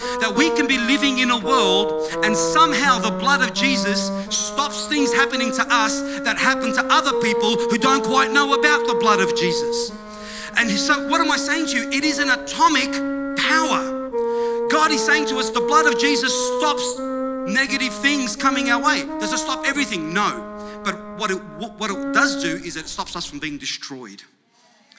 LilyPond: \new Staff \with { instrumentName = "bassoon" } { \time 4/4 \tempo 4 = 85 b8 ais8 gis4 dis4 e4 | fis4 g4 gis4 ais8 c'8 | cis'4 c'4 ais4 a4 | ais2 gis4 cis'4~ |
cis'4 cis4 cis'4 c'4 | ais4 a4 ais4 b4 | c'4 gis4 cis'4 dis'4 | gis2. cis'4 | }